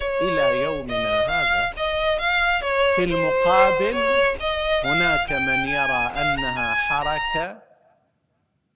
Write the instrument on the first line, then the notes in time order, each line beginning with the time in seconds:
violin
0.00 C#5
0.89 D#5
1.28 F5
1.76 D#5
2.18 F5
2.61 C#5
3.09 C5
3.92 C#5
4.40 D#5
4.83 F5
5.27 G5
5.66 G#5
6.15 F5
6.37 A#5
6.56 G#5
7.01 A#5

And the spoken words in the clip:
إلى يومنا هذا. في المقابل هناك من يرى أنها حركة